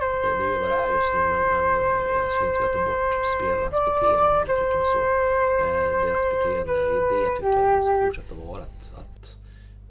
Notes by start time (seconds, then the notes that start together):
0.00 C5
3.71 D5
4.47 C5
6.66 B4
7.40 G4